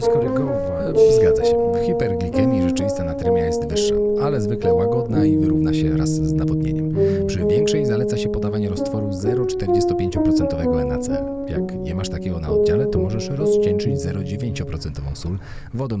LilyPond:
\new Staff \with { instrumentName = "tuba" } { \time 4/4 \tempo 4 = 130 ais8 c'8 cis'4 a4 ais4~ | ais4 c'4 cis'4 ais4 | gis2 ais4 dis4~ | dis2. g4 |
gis2. cis'4 | fis'4 f'4 dis'8 cis'8 b4 | cis'4 fis2 gis4 | fis4 gis4 cis2 | }